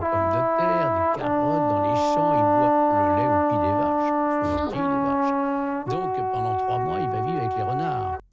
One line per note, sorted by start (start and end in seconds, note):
0.00 1.18 E4
1.18 4.71 D4
4.72 5.86 C#4
5.86 8.20 F#4